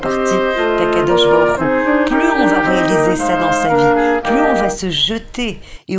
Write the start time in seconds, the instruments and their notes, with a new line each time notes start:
0.00 bassoon C4, clarinet G4, oboe C5, flute D#5
0.55 bassoon A3, clarinet F4
1.07 bassoon A#3, oboe A#4, flute D5
1.56 bassoon C4, clarinet D#4, oboe G#4, flute C5
1.84 bassoon D4
2.09 bassoon D#4, oboe G4, flute A#4
2.37 bassoon D4
2.63 bassoon C4, flute D#5
2.88 bassoon A#3
3.17 bassoon G#3, oboe C5, flute F5
3.68 bassoon A#3, clarinet D4, oboe A#4
3.95 oboe G#4
4.20 bassoon D#3, clarinet A#3, oboe G4, flute D#5